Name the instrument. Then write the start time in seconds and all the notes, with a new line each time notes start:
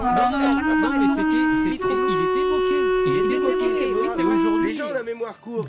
clarinet
0.02 B3
0.30 C#4
0.60 D#4
0.87 C#4
1.15 D#4
1.78 F#4
4.14 E4